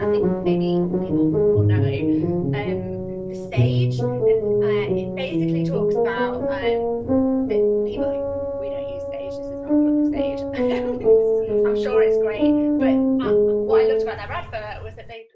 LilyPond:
\new Staff \with { instrumentName = "tuba" } { \time 4/4 \tempo 4 = 136 gis8 fis8 f4 fis8 dis8 gis8 gis,8 | cis8 dis8 f8 cis8 fis2 | b,4 b8 a8 gis4 fis4 | e4 gis8 ais8 b8 cis'8 ais4 |
c'4 gis4 cis'2~ | cis'2 d'4 cis'4 | b4 a4 gis4 a4 | d'4 c'4 gis4 a4 | }